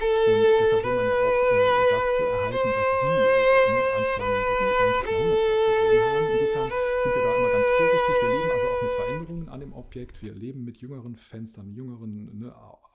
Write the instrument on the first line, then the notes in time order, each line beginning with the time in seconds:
violin
0.00 A4
0.83 B4
2.51 C5
4.19 B4
5.05 A4
6.70 B4